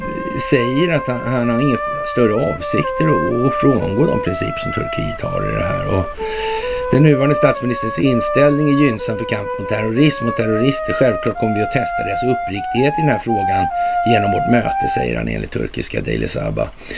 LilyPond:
\new Staff \with { instrumentName = "flute" } { \time 4/4 \tempo 4 = 127 c''2. d''4~ | d''4 e''8 d''8 c''4 d''4 | b'4 e''2 d''4~ | d''4 a'4 b'4 d''4 |
cis''4 d''4 cis''4 b'4~ | b'4 cis''4 dis''2 | f''2~ f''8 fis''8 gis''4 | g''4 f''2 g''4 | }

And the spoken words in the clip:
säger att han, han, har inga större avsikter att frångå de principer som Turkiet har i det här. Och den nuvarande statsministerns inställning är gynnsam för kamp mot terrorism och terrorister. Självklart kommer vi att testa deras uppriktighet i den här frågan genom vårt möte, säger han enligt turkiska Daily Sabah.